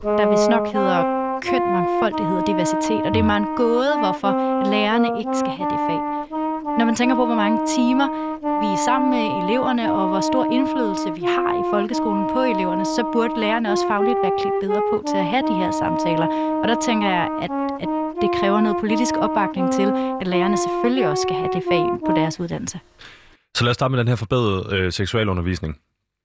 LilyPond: \new Staff \with { instrumentName = "saxophone" } { \time 4/4 \tempo 4 = 86 gis4 c'4 f'4 dis'4~ | dis'4. d'8 c'4 ais8 c'8 | d'4 dis'8 d'8 dis'2 | d'2 dis'2 |
f'4 dis'2~ dis'8 f'8 | g'4 gis'8 d'8 dis'2~ | dis'4 cis'8 dis'8 f'4 dis'4 | c'4 f'4 fis'4 f'8 dis'8 | }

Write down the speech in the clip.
der vist nok hedder køn, mangfoldighed og diversitet. Og det er meget en gåde, hvorfor lærerne ikke skal have det fag. Når man tænker på, hvor mange timer vi er sammen med eleverne, og hvor stor indflydelse vi har i folkeskolen på eleverne, så burde lærerne også fagligt være klædt bedre på til at have de her samtaler. Og der tænker jeg, at, at det kræver noget politisk opbakning til, at lærerne selvfølgelig også skal have det fag på deres uddannelse. Så lad os starte med den her forbedrede øh, seksualundervisning.